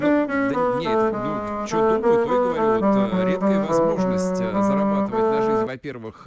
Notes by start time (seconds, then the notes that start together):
0.00 D4
0.27 C#4
0.52 B3
0.84 A3
1.11 G#3
1.70 A3
2.01 A#3
2.26 B3
2.56 A3
2.79 G3
3.10 F#3
3.40 G3
3.66 E3
3.96 F#3
4.52 G3
5.10 A3